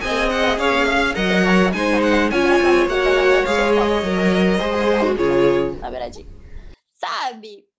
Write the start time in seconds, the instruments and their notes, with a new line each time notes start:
0.00 cello C4, viola G#4, violin D#5 G#5
0.29 violin F#5
0.58 cello C#4, violin C#5 F5
0.86 violin F5
1.14 cello F#3, viola A#4, violin D#5 F#5
1.43 violin C#5
1.72 cello G#3, viola D#4, violin C5 G#5
2.02 violin F#5
2.30 cello C#4, viola F4, violin C#5 G#5
2.61 cello C4
2.86 cello A#3, viola F#4, violin F#5
3.45 cello G#3, viola G#4, violin F5
3.72 violin D#5
4.02 cello F#3, viola A#4
4.57 cello G#3, viola G#4, violin C5
5.03 viola F#4
5.16 cello C#3, viola F4, violin G#4 C#5